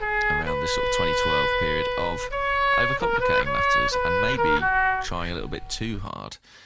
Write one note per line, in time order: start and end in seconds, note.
0.00 0.46 G#4
0.46 2.30 B4
2.31 3.00 C#5
3.00 3.20 A#4
3.20 3.43 B4
3.45 3.91 C#5
3.91 4.37 B4
4.37 4.60 A#4
4.60 5.06 F#4